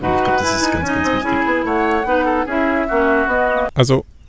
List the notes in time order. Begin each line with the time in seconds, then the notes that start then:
0.00 D#4 F#4 B4 F#5
0.41 E4 G#5
0.60 D#4
0.81 C#4 D#4 D#5
1.03 C4
1.21 C#4 E4 G#4
1.45 B3
1.64 A3 C#5 F#5
2.04 B3 D#4 B4
2.25 A4
2.45 C#4 E4 G#4 E5
2.87 A#3 C#4 F#4
3.26 B3 D#5
3.52 A#3